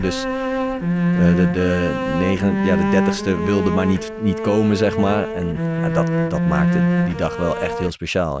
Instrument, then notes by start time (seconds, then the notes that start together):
cello
0.02 C4
0.80 F3
1.56 C4
2.38 G3
3.16 G#3
3.97 A3
5.54 E3
6.32 F3
7.11 A#3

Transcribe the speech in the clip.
Dus uh, de, de, negen, ja, de dertigste wilde maar niet, niet komen, zeg maar. En ja, dat, dat maakte die dag wel echt heel speciaal.